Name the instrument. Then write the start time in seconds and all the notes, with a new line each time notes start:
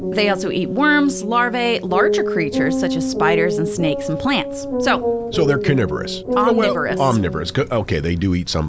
tuba
0.00 F#3
1.89 G#3
2.52 C4
3.13 G#3
3.78 C#4
4.71 B3
5.01 A#3
5.33 G#3
5.62 F#3
6.28 B3
6.87 F#3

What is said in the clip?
They also eat worms, larvae, larger creatures such as spiders and snakes and plants. So, so they're carnivorous. Oh, well, Omnivorous. omnivorous. Okay, they do eat some